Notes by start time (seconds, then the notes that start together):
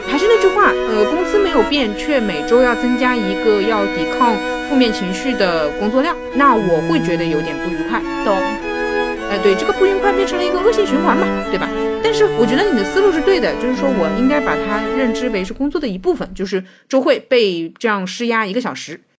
0.00 A#3 F#4 C#5 F#5
0.60 B3 B4 D#5
1.16 C#4 E4 E5
1.44 A#4
1.73 B3 D#4 B4 F#5
6.31 E4 G#5
6.59 E3
7.44 E4
7.74 D#4
8.01 C#4 C#5 A5
8.59 B3 G#4 G#5
9.16 A3 C#5 F#5
9.73 B3 D4 B4
10.01 C#4 E5
10.29 D4 F#4 D5
10.57 A3 E5
10.87 G3 B4
11.43 A3 C#4 A4
12.02 D3 D4 F#5
12.62 D4
12.90 C#4
13.15 B3 B4
13.45 A3
13.73 G3 E5
14.29 A3 C#4 A4